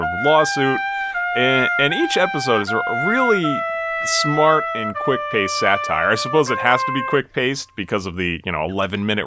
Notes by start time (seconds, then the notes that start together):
0.00 F5
0.38 G5
1.14 F5
1.90 G5
2.66 F5
3.42 E5
4.94 D5
6.46 C5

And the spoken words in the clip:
of lawsuit. And, and each episode is really smart and quick paced satire. I suppose it has to be quick paced because of the you know 11 minute